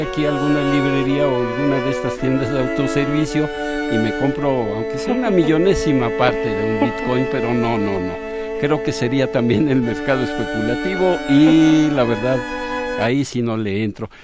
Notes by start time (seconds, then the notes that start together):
0.00 A#3 F#4 C#5 F#5
1.08 B3 B4 D5
2.17 C#4 E4 A4 E5
3.26 D4 F#5
4.36 A3 C#4 E5
9.81 D4 F#5
10.90 C#4
11.99 B3 B4 G#5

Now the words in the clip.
aquí a alguna librería o alguna de estas tiendas de autoservicio y me compro aunque sea una millonésima parte de un bitcoin pero no no no. Creo que sería también el mercado especulativo y la verdad Ahí sí no le entro.